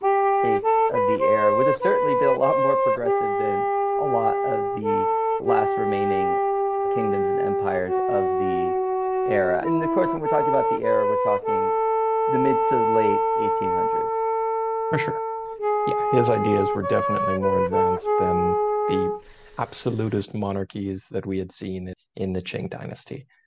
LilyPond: \new Staff \with { instrumentName = "saxophone" } { \time 4/4 \tempo 4 = 100 g'4 a'8 b'8 c''4 b'4 | c''4 g'2. | a'4 g'2.~ | g'4 fis'2. |
e'4 a'4 b'4 a'4~ | a'1~ | a'2 gis'2 | cis''4 b'8 a'8 gis'2 | }